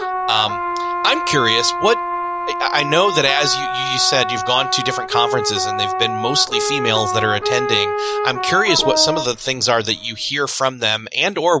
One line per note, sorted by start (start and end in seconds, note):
0.00 0.46 F#4
0.48 3.25 F4
3.26 5.10 F#4
5.10 5.54 G#4
5.54 6.47 F#4
6.51 6.94 G#4
6.94 7.40 F#4
7.41 8.33 G#4
8.34 8.66 F#4
8.66 8.78 E4
8.81 9.27 D#4